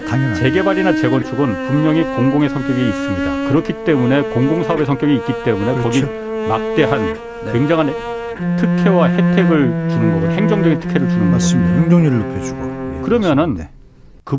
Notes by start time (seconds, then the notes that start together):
0.00 D#4
1.22 C4
2.41 C#4
3.57 A3
4.80 A#3
6.03 A3
7.15 A#3
8.38 F3
9.59 E3
10.83 F3
11.98 C3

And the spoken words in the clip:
당연하죠. 재개발이나 재건축은 분명히 공공의 성격이 있습니다. 그렇기 때문에 공공사업의 성격이 있기 때문에 그렇죠. 거기 막대한 네. 굉장한 특혜와 혜택을 주는 거고 행정적인 특혜를 주는 맞습니다. 거거든요. 용적률을 높여주고. 예, 그러면은 네. 그